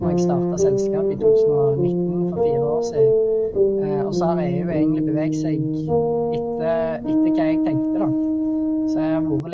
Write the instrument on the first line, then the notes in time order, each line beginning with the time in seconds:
tuba
0.01 F3
0.57 G3
1.20 A3
1.76 F3
2.36 A#3
2.94 A3
3.54 G3
4.11 F3
4.71 D#3
5.87 A#3
7.04 D#4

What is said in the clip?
når jeg starta selskapet i 2019, for fire år siden. Uh, og så har EU egentlig beveget seg etter, etter, hva jeg tenkte, da. Så jeg har vært